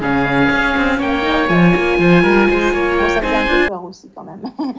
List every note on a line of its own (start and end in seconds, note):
0.00 0.50 C#3
0.00 1.22 C#4
0.00 0.98 G#4
0.00 1.00 F5
0.50 0.75 C#4
0.76 0.99 C4
0.98 1.49 A#3
0.98 1.97 C#5
0.98 1.48 G5
1.22 1.46 D#4
1.47 1.74 F3
1.47 3.21 F4
1.47 2.96 G#5
1.75 1.98 A#3
1.98 2.23 F3
1.98 2.23 C5
2.23 2.48 G3
2.23 2.47 A#4
2.50 2.73 G#3
2.50 2.73 C5
2.73 3.22 A#3
2.73 3.22 C#5
2.97 3.22 G5
3.21 3.47 C4
3.21 3.46 D#4
3.21 3.68 C5
3.21 3.68 G#5
3.47 3.68 D4
3.47 3.68 F4